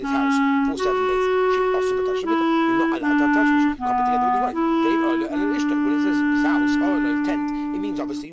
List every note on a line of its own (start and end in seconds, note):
0.02 0.75 C#4
0.75 2.23 F#4
2.23 2.98 E4
2.99 3.74 D4
3.78 4.52 B3
4.52 5.27 E4
5.28 8.25 D4